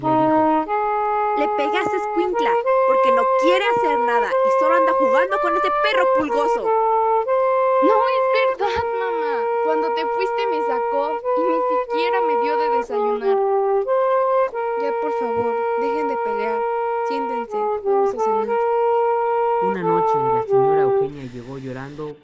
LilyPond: \new Staff \with { instrumentName = "saxophone" } { \time 4/4 \tempo 4 = 91 dis'4 gis'2~ gis'8 ais'8 | c''4. ais'4 c''4. | d''4 c''8 ais'8 a'4 c''4~ | c''4 ais'2.~ |
ais'4 b'4 ais'4. gis'8 | g'4 c''4 ais'2~ | ais'2~ ais'8 gis'8 g'8 a'8 | ais'2 a'4 g'4 | }